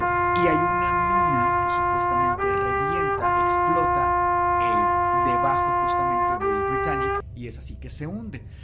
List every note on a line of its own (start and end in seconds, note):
0.00 2.38 F4
2.38 3.18 G4
3.21 6.40 F4
6.40 7.20 G4